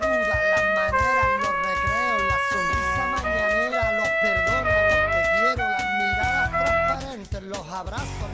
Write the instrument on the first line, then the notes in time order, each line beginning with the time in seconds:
trumpet
0.00 D#5
0.92 C5
1.38 C#5
3.23 D#5
3.71 E5
4.64 D#5
5.07 E5
5.58 F#5
6.52 E5